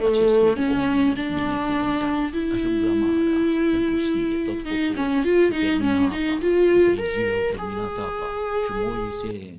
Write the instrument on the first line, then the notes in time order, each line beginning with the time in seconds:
viola
0.00 A3
0.56 C#4
1.16 D4
2.32 E4
4.65 D#4
4.96 C#4
5.24 F4
5.51 D#4
5.80 C#4
6.11 D#4
6.41 F4
6.97 A#4
7.58 G#4